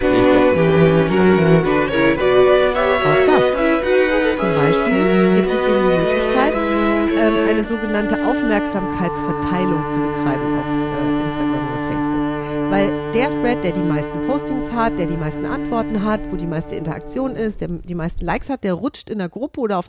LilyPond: <<
  \new Staff \with { instrumentName = "violin" } { \time 4/4 \tempo 4 = 110 b'2 ais'4 b'8 cis''8 | d''4 e''4 dis''8 e''8 fis''4 | e''2 dis''2 | e''4 cis''4 fis''2~ |
fis''1~ | fis''1~ | fis''1~ | fis''1 | }
  \new Staff \with { instrumentName = "violin" } { \time 4/4 fis'4 g'4 fis'4. ais'8 | b'4 cis''4 b'2~ | b'4 ais'4 b'2~ | b'4 a'2.~ |
a'1~ | a'1~ | a'1~ | a'1 | }
  \new Staff \with { instrumentName = "viola" } { \time 4/4 d'4 cis'2 d'8 e'8 | fis'4 g'8 fis'4 e'8 fis'8 gis'16 a'16 | gis'4 fis'2. | e'2 d'2~ |
d'1~ | d'1~ | d'1~ | d'1 | }
  \new Staff \with { instrumentName = "cello" } { \time 4/4 b4 e4 fis8 e8 d8 cis8 | b,8 b4 ais8 b8 cis'8 dis'4 | cis'4 fis4 b4 a4 | gis4 a4 d'2 |
d1~ | d1~ | d1~ | d1 | }
>>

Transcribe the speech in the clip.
Ich glaube, dass du auch noch viel strategischer bist. Auch das. Zum Beispiel gibt es eben die Möglichkeit, ähm, eine sogenannte Aufmerksamkeitsverteilung zu betreiben auf äh, Instagram oder Facebook. Weil der Thread, der die meisten Postings hat, der die meisten Antworten hat, wo die meiste Interaktion ist, der die meisten Likes hat, der rutscht in der Gruppe oder auf